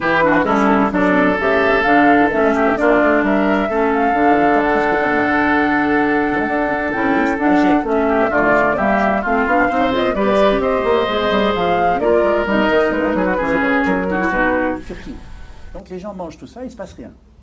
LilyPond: <<
  \new Staff \with { instrumentName = "flute" } { \time 4/4 \tempo 4 = 130 b'4 a'4 d''4 e''4 | f''4 e''4 d''4 e''4~ | e''8 f''4. fis''2~ | fis''2. g''4 |
fis''4 e''4 d''4 e''4 | f''4. dis''8 d''4 dis''4~ | dis''4 f''4 d''4 dis''4 | b'2 ais'4 b'4 | }
  \new Staff \with { instrumentName = "oboe" } { \time 4/4 g'8 fis'8 e'4 a'2~ | a'4. g'8 f'4 ais'4 | a'1~ | a'1~ |
a'4. g'8 f'4 g'4 | f'4 c''4 b'4 c''4~ | c''2 ais'2~ | ais'8 gis'16 fis'16 gis'4. fis'4. | }
  \new Staff \with { instrumentName = "clarinet" } { \time 4/4 e'8 d'8 cis'4 d'4 g'4 | d'4 cis'4 d'2 | cis'4 d'2.~ | d'2. e'4 |
d'4 cis'4 a4 ais4 | c'8 d'8 dis'8 f'8 g'2 | gis'2 f'4 dis'4~ | dis'4 cis'4. dis'16 e'16 dis'4 | }
  \new Staff \with { instrumentName = "bassoon" } { \time 4/4 e4 g4 fis4 cis4 | d4 a4 ais8 a8 g4 | a4 d2.~ | d2 d'4 cis'4 |
d'4 a4 d4 g4 | a8 b8 c'4 g4 c'8 ais8 | gis8 g8 f4 ais8 gis8 g8 dis8 | gis8 fis8 e8 cis8 fis4 b,4 | }
>>